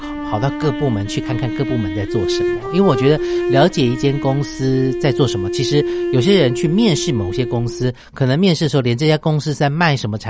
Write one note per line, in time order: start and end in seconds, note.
0.00 1.04 D4
1.04 2.07 D#4
2.07 2.59 F4
2.61 3.14 G4
3.15 3.67 F4
3.68 4.72 D#4
4.72 7.88 F4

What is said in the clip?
跑到各部门去看看各部门在做什么，因为我觉得了解一间公司在做什么，其实有些人去面试某些公司，可能面试的时候连这家公司在卖什么产。